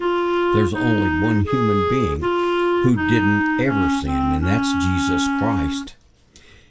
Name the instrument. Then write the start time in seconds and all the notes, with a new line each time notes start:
clarinet
0.00 F4
0.72 D#4
1.44 G#4
2.20 F4
2.93 D#4
3.65 C#4
4.04 C4
4.39 C#4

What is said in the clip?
There's only one human being who didn't ever sin, and that's Jesus Christ.